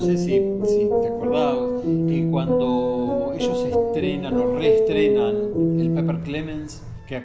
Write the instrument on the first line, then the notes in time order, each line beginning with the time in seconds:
tuba
0.00 F3
0.29 G3
0.60 G#3
0.90 A#3
1.21 B3
1.83 E3
2.47 B3
3.07 C#4
3.40 B3
3.71 A#3
4.00 F#3
4.32 B3
4.62 A3
4.90 G#3
5.54 E3